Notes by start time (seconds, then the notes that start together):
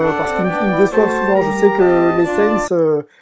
0.00 D4 A4 D5 F#5
0.27 C4
0.44 B3 D4 G5
0.69 E4
0.91 A3 F#4 C5 A5
1.34 G3 G4 A#4 A#5
1.78 C4 D#5 A5
2.22 D4 F4 D5